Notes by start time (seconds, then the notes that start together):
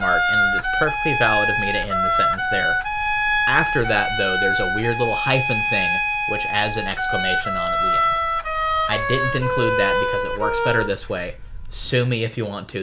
0.00 F5
0.63 F#5
0.86 G#5
1.89 E5
2.37 F#5
2.84 G#5
3.83 F#5
4.82 G#5
6.96 F#5
7.44 E5
8.43 D#5
8.90 C#5
9.40 B4
10.40 A#4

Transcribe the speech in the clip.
mark, and it is perfectly valid of me to end the sentence there. After that, though, there's a weird little hyphen thing which adds an exclamation on at the end. I didn't include that because it works better this way. Sue me if you want to.